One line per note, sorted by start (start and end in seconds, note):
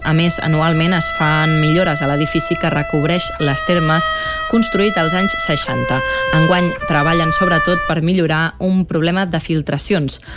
0.01 3.39 E5
3.39 4.51 D#5
4.51 5.64 E5
5.65 6.78 C5
6.79 7.92 D5